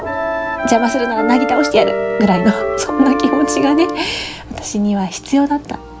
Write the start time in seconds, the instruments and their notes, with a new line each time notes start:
0.00 tuba C#4, trombone E4, horn E5, trumpet A5
0.58 trumpet G5
1.14 tuba D4, trombone A4, horn D5, trumpet F5
1.72 tuba G3, trombone A#4, trumpet E5
2.28 tuba A3, trombone A4, horn C#5
2.58 trombone G4
2.86 tuba D4, trombone F4, horn A4, trumpet D5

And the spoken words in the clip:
邪魔するならなぎ倒してやる。ぐらいの そんな気持ちがね私には必要だったん